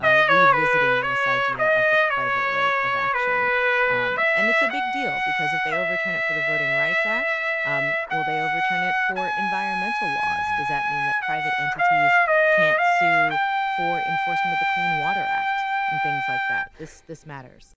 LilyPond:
\new Staff \with { instrumentName = "trumpet" } { \time 4/4 \tempo 4 = 115 dis''8 cis''8 b'4 cis''4 dis''4 | cis''2 b'2 | e''4 fis''2 e''4~ | e''2.~ e''8 fis''8~ |
fis''4. gis''2~ gis''8~ | gis''4. fis''4 f''4 dis''8~ | dis''8 f''4 g''2~ g''8~ | g''1 | }